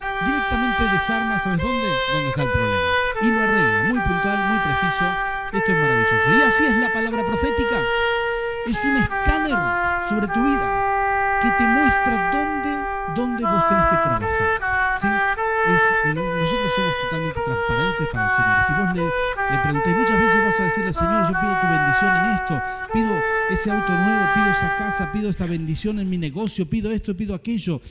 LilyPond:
\new Staff \with { instrumentName = "oboe" } { \time 4/4 \tempo 4 = 76 g'2 c''4 b'4 | a'4 g'2 a'4~ | a'4 ais'2 gis'8 g'8 | f'4 g'2.~ |
g'4 e'4 a'8 fis'8 g'8 a'8~ | a'8 b'4. ais'4 fis'4 | b'8 g'8 a'4. e'8 fis'4~ | fis'4 a'4 g'2 | }